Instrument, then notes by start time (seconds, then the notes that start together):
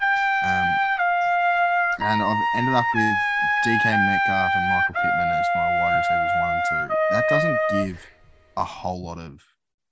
trumpet
0.00 G5
0.98 F5
1.99 A#5
2.94 G#5
3.91 G5
4.94 F5
6.89 D#5